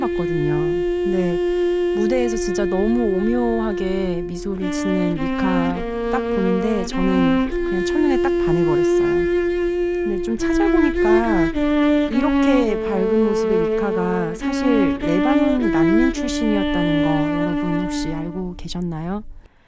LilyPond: \new Staff \with { instrumentName = "viola" } { \time 4/4 \tempo 4 = 104 f'1~ | f'1 | d'4 c'4 ais2 | c'4 f'2.~ |
f'2 e'4 f'8 e'8 | d'4 cis'4 a2~ | a4 cis'4 d'4 e'4 | d'1 | }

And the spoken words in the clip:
봤거든요. 근데 무대에서 진짜 너무 오묘하게 미소를 짓는 미카 딱 보는데 저는 그냥 첫눈에 딱 반해버렸어요. 근데 좀 찾아보니까 이렇게 밝은 모습의 미카가 사실 레바논 난민 출신이었다는 거 여러분 혹시 알고 계셨나요?